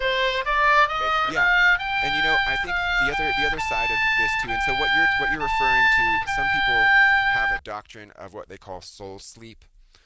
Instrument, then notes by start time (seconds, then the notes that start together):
oboe
0.00 C5
0.45 D5
0.88 D#5
1.35 F5
1.78 G5
2.67 F5
3.12 G5
3.57 A5
4.47 G5
5.39 A5
6.26 G5